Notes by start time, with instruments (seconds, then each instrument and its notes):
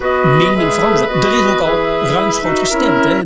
0.00 bassoon B3, clarinet F#4, oboe B4, flute D#5
0.54 bassoon G#3, clarinet G#4, flute E5
0.80 bassoon A3
1.08 bassoon B3, clarinet F#4, flute D#5
1.63 bassoon E3, clarinet G#4, flute E5
2.14 bassoon E4
2.42 bassoon D#4, clarinet F#4
2.69 bassoon C#4, clarinet E4, oboe A#4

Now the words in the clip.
mening veranderen. Er is ook al ruimschoots gestemd. Hè.